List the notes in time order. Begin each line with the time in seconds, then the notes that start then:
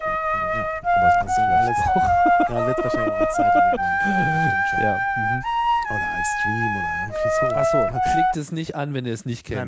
0.00 D#5
0.82 F5
1.26 F#5
1.67 G#5
1.86 F#5
2.07 F5
2.53 D#5
3.33 F5
3.76 G5
5.43 A#5
5.84 G#5
7.09 D#5
7.48 E5
7.92 F#5